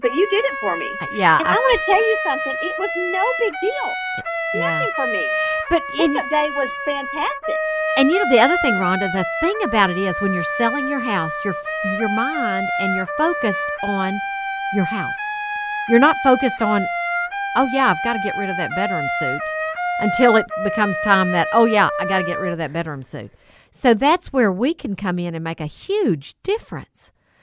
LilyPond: \new Staff \with { instrumentName = "trumpet" } { \time 4/4 \tempo 4 = 85 cis''2 dis''2 | e''4 fis''4 e''4 dis''4 | cis''2~ cis''8 dis''4 f''8~ | f''8 fis''8 e''8 d''2~ d''8~ |
d''8 dis''8 g''8 f''4 d''4 g''8~ | g''4. gis''4 g''4 f''8~ | f''8 g''2 f''4 dis''8 | f''4 dis''2 d''4 | }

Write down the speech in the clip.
But you did it for me, I- Yeah. and I, I- want to tell you something. It was no big deal. yeah. Nothing for me. But and, Pickup day was fantastic. and you know the other thing, Rhonda, the thing about it is when you're selling your house, your your mind and you're focused on your house. You're not focused on, oh yeah, I've got to get rid of that bedroom suit until it becomes time that, oh yeah, I got to get rid of that bedroom suit. So that's where we can come in and make a huge difference.